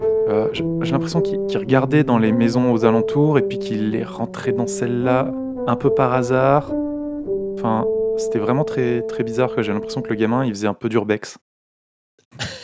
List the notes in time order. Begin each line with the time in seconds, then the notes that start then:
0.00 A3
0.55 E3
1.14 G3
1.66 C3
2.24 C4
2.52 B3
2.79 A3
3.33 G3
3.89 F#3
4.43 G3
5.02 C4
5.55 B3
5.84 A3
6.09 B3
6.39 C#4
6.68 D4
7.26 G3
7.79 A3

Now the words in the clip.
euh, j'ai l'impression qu'il regardait dans les maisons aux alentours et puis qu'il est rentré dans celle-là un peu par hasard. Enfin, c'était vraiment très, très bizarre. que J'ai l'impression que le gamin, il faisait un peu d'urbex.